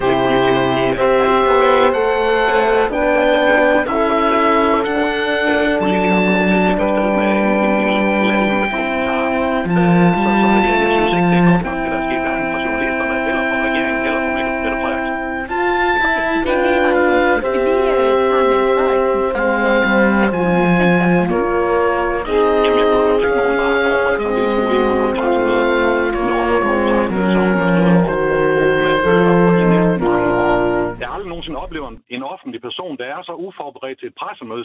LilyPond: <<
  \new Staff \with { instrumentName = "oboe" } { \time 4/4 \tempo 4 = 62 c''4 e''4 fis''4 g''4 | e''4 fis''4 a''4 g''4~ | g''2 a''2 | g''1 |
a''4 g''8 f''8 e''2 | f''4 gis''4 cis''4 dis''4 | f''4 dis''4 f''4 cis''4 | ais'4 c''2 ais'4 | }
  \new Staff \with { instrumentName = "saxophone" } { \time 4/4 g'4 c''2 b'4 | a'2. b'4~ | b'4 c''2.~ | c''1~ |
c''4 b'4 c''2~ | c''2 ais'4 gis'4~ | gis'4. fis'8 f'2 | ais'2 a'4 f'4 | }
  \new Staff \with { instrumentName = "horn" } { \time 4/4 e'4 g'4 a'4 d'4 | e'4 d'2.~ | d'4 e'4 f'2 | e'1 |
f'8 e'8 f'4 g'2 | c'4 f'2 dis'4 | cis'4 c'2 ais8 c'8 | cis'4 fis'4 f'8 dis'8 d'4 | }
  \new Staff \with { instrumentName = "cello" } { \time 4/4 c4 c'8 b8 a4 b4 | cis'4 d'4 fis4 g4~ | g4 c'4 f8 g8 a8 f8 | c'1 |
f'8 e'8 d'4 c'2 | gis8 g8 f4 ais4 c'4 | cis'4 gis4 a4 ais8 gis8 | fis8 f8 dis4 f4 ais,4 | }
>>